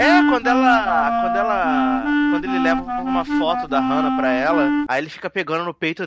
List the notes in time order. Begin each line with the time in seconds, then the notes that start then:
0.00 D4
0.42 C4
0.83 A#3
1.63 C4
2.02 D4
2.43 C4
2.83 B3
3.02 C4
3.26 D4
3.44 B3
3.69 C4
4.47 D4